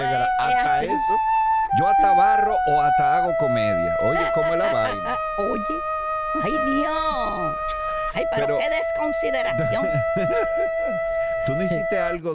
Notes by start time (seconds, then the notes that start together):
0.00 F#5
0.87 A5
1.68 G5
2.48 F#5
3.26 E5
4.88 D#5
8.13 E5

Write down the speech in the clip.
de gra- es- es Hasta así. eso. Yo hasta barro o hasta hago comedia. Oye, ¿cómo es la vaina? Oye. Ay, Dios. Ay, pero, Pero- qué desconsideración. Tú no hiciste algo